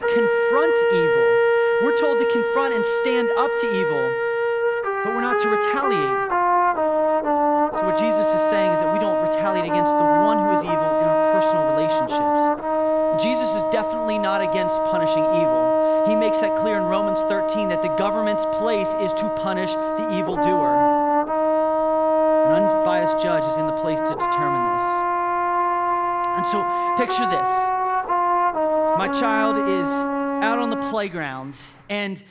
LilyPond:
\new Staff \with { instrumentName = "trombone" } { \time 4/4 \tempo 4 = 62 ais'1~ | ais'4 g'8 gis'8 g'8 f'8 dis'8 d'8 | dis'2 d'4 dis'4~ | dis'8 d'8 dis'2.~ |
dis'1~ | dis'4 d'4 dis'2~ | dis'4 f'2. | fis'4 f'8 dis'8 cis'2 | }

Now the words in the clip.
confront evil. We're told to confront and stand up to evil, but we're not to retaliate. So, what Jesus is saying is that we don't retaliate against the one who is evil in our personal relationships. Jesus is definitely not against punishing evil. He makes that clear in Romans 13 that the government's place is to punish the evildoer. An unbiased judge is in the place to determine this. And so, picture this my child is out on the playground, and